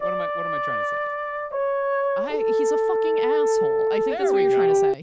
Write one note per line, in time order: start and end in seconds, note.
0.00 1.51 D5
1.51 2.27 C#5
2.30 4.18 A4
4.18 4.94 G4